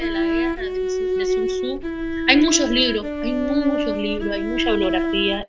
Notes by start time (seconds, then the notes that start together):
0.00 E4
0.57 F#4
1.82 E4
3.01 D4
4.19 E4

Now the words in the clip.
de la guerra de, de Sun Tzu. Hay muchos libros, hay muchos libros, hay mucha bibliografía